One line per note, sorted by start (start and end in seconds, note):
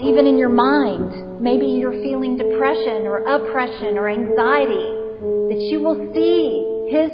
0.02 0.46 A3
0.46 0.93 G#3
0.97 1.43 F#3
1.43 2.37 G#3
2.37 3.79 A3
3.79 4.26 G#3
4.26 5.20 A3
5.20 6.12 G#3
6.12 7.07 A3